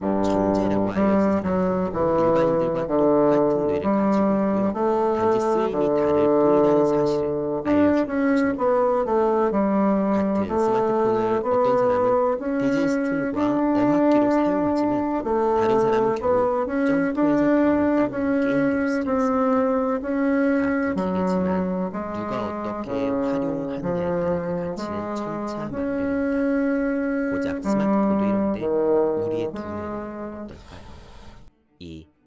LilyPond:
\new Staff \with { instrumentName = "bassoon" } { \time 4/4 \tempo 4 = 63 g,4 g8 fis8 e4 d4 | g4 a4 d2 | d'8 cis'8 b8 a8 g4 a4 | b4 cis'4 d'2 |
a4 b8 cis'8 d'4 cis'4 | c'4 cis'4 fis4 gis4 | cis4 f4 gis4 cis'4~ | cis'4 g4 dis4 gis4 | }